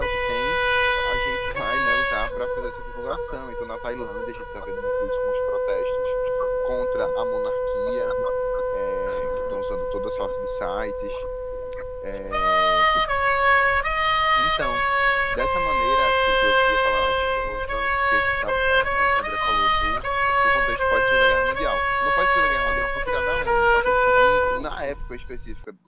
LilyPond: \new Staff \with { instrumentName = "oboe" } { \time 4/4 \tempo 4 = 78 b'2 cis''4 b'4~ | b'1~ | b'1~ | b'1 |
dis''4 cis''4 dis''4 cis''4 | c''2. cis''4 | c''8 cis''8 dis''4 cis''4 c''4 | cis''2 b'8 ais'8 b'4 | }